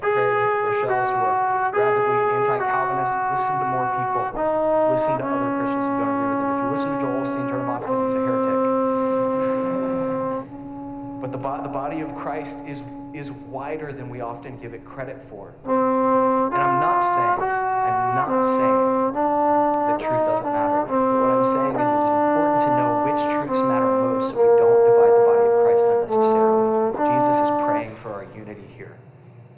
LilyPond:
\new Staff \with { instrumentName = "trombone" } { \time 4/4 \tempo 4 = 69 gis'4 fis'4 gis'4 fis'4~ | fis'4 dis'4 cis'2~ | cis'4 c'2. | cis'1~ |
cis'2 c'4 f'4 | fis'4 c'4 d'4 dis'8 d'8 | c'4 d'2 c'4 | ais2 a4 d'4 | }